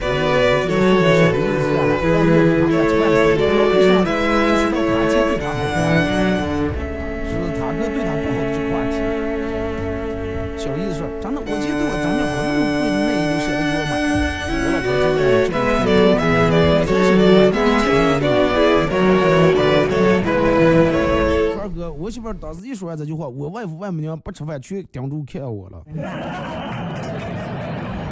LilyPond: <<
  \new Staff \with { instrumentName = "violin" } { \time 4/4 \tempo 4 = 89 d''4 cis''4 b'2 | cis''4 d''4 e''4 cis''4 | fis''2 e''2~ | e''1~ |
e''4 fis''2.~ | fis''2. e''8 d''8 | e''8 d''8 cis''8 d''8 e''4 d''4 | cis''4 d''8 cis''8 b'4 cis''4 | }
  \new Staff \with { instrumentName = "violin" } { \time 4/4 b'4 a'2 gis'4 | a'2 b'4 a'4~ | a'1~ | a'1~ |
a'1~ | a'2 d''8 cis''8 b'8 a'8 | gis'4 a'4 gis'4 fis'8 gis'8 | ais'4 b'8 a'8 b'4. a'8 | }
  \new Staff \with { instrumentName = "viola" } { \time 4/4 fis'2. e'4~ | e'4 fis'4 e'2 | d'2 cis'2~ | cis'1~ |
cis'4 d'2.~ | d'4. e'8 fis'4 b4~ | b4 fis'4 b8 cis'8 d'8 e'8 | fis'2 e'2 | }
  \new Staff \with { instrumentName = "cello" } { \time 4/4 b4 fis8 e8 d4 e4 | a4 gis8 fis8 gis4 a4 | d8 e8 fis8 d8 a2~ | a1~ |
a4 d2. | d'4. cis'8 b8 a8 gis8 fis8 | e4 fis4 gis8 ais8 b4 | fis8 e8 d8 fis8 gis8 e8 a4 | }
>>